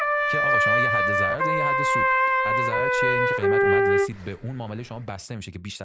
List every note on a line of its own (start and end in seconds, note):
0.00 1.36 D5
1.39 2.71 C5
2.71 3.39 B4
3.42 4.10 G4